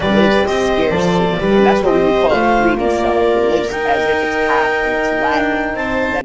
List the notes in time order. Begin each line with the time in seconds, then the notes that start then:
0.00 G3 G4 B4 D5
0.46 C4 C5 D#5
0.89 F3 A4 D5
1.39 G3 G4 B4
1.84 C4 C5 D#5
2.29 A3 F4 F5
2.77 A#3 A#4 D5
3.70 D#4 G5
5.29 D4
5.74 C4 C5 A5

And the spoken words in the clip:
lives in scarcity. And that's what we would call a 3d self. It lives as if it's half and it's lacking and that